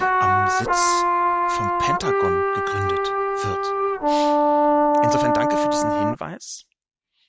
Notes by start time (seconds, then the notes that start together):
0.00 F#4
0.68 F4
2.02 G4
4.01 D4